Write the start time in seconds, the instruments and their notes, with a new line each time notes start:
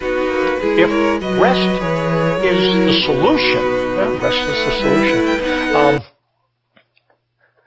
0.00 cello B3, viola D#4, violin F#4 B4
0.27 cello A#3
0.60 cello G#3, viola E4, violin G#4
0.88 violin A#4 C#5
1.20 cello F#3, viola F#4, violin B4 D#5
1.80 cello E3, viola G#4, violin C#5
2.37 cello F#3, viola F#4, violin A#4
2.71 viola E4
2.99 cello B2, viola D#4, violin F#4 B4
4.18 cello B3, violin B4 F#5
4.50 cello A3
4.78 cello G3, viola E4, violin E5
5.07 cello A3, violin F#5
5.26 violin G5
5.38 cello B3, viola D#4, violin F#5
5.69 violin A4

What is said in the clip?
If rest is the solution, yeah, rest is the solution. Um,